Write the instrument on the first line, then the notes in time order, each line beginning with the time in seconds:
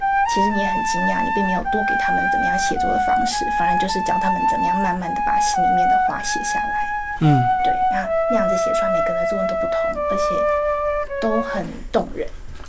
flute
0.00 G5
0.25 A#5
0.50 A5
1.64 G5
2.73 F#5
3.30 G#5
3.87 A5
5.02 G#5
5.54 F#5
6.07 G#5
7.21 F#5
8.02 E5
9.94 D5
11.08 C#5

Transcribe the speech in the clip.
其实你也很惊讶，你并没有多给他们怎么样写作的方式，反而就是教他们怎么样慢慢的把心里面的话写下来。嗯，对，那那样子写出来，每个人的作文都不同，而且都很动人。